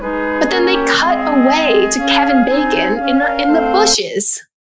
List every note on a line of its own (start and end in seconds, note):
0.00 0.50 G#3
0.00 0.49 D#4
0.00 0.72 G#4
0.00 0.48 B4
0.48 0.99 A#3
0.48 0.98 C#4
0.48 0.97 C#5
0.72 0.96 G4
0.98 1.97 G#3
0.98 1.95 C4
0.98 3.21 G#4
0.98 1.97 D#5
1.95 2.45 C#4
1.95 2.46 C#4
1.95 2.46 F5
2.46 2.98 C4
2.46 2.97 D#4
2.46 2.95 G#5
2.95 3.46 C#4
2.95 3.47 C#4
2.95 3.94 F5
3.21 3.46 A#4
3.46 3.95 A3
3.46 3.95 C4
3.46 3.95 C5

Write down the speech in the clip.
But then they cut away to Kevin Bacon in the, in the bushes.